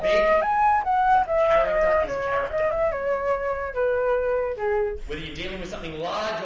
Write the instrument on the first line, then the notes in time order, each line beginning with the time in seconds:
flute
0.00 D#5
0.41 G#5
0.83 F#5
1.26 E5
1.64 D#5
2.07 C#5
2.49 D#5
2.70 E5
2.91 C#5
3.73 B4
4.56 G#4